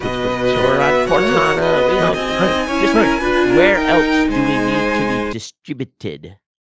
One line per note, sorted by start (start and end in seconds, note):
0.00 0.55 B2
0.00 2.39 F#4
0.00 1.05 B4
0.00 0.79 D#5
0.56 1.07 B3
0.79 1.06 E5
1.05 1.59 A#3
1.05 1.59 C#5
1.05 1.60 F#5
1.59 2.12 B3
1.59 2.13 B4
1.59 2.13 D#5
2.13 2.68 C4
2.13 2.66 D#5
2.13 3.74 G#5
2.41 2.68 D#4
2.67 3.21 C#4
2.67 3.21 E4
2.67 2.93 C#5
2.93 3.20 A#4
3.20 3.74 D4
3.20 3.74 F4
3.20 3.46 B4
3.48 4.28 A#4
3.74 5.33 D#4
3.74 4.27 D#4
3.74 4.29 G5
4.27 5.33 G#3
4.27 5.33 C5
4.27 5.33 G#5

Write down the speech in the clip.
That's big. So we're on all right. Cortana. You know, Right, right, distrib- Where else do we need to be distributed?